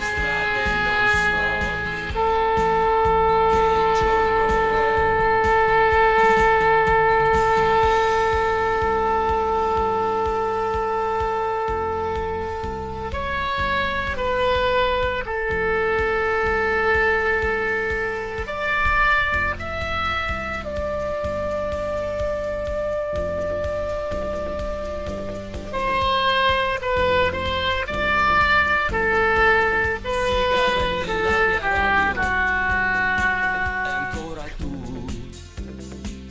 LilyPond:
\new Staff \with { instrumentName = "oboe" } { \time 4/4 \tempo 4 = 56 gis'2 a'2~ | a'1~ | a'1~ | a'16 cis''4 b'4 a'4.~ a'16~ |
a'4~ a'16 d''4 e''4 d''8.~ | d''1 | c''4 b'8 c''8 d''4 a'4 | b'4 a'8 g'8 fis'2 | }